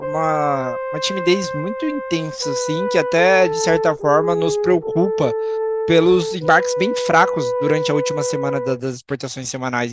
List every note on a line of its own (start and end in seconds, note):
0.00 2.40 C5
2.40 3.16 B4
3.16 3.96 A4
4.00 4.80 G#4
4.81 6.40 A4
6.40 8.80 B4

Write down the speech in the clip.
Uma, uma timidez muito intensa, assim, que até, de certa forma, nos preocupa pelos embarques bem fracos durante a última semana da, das exportações semanais.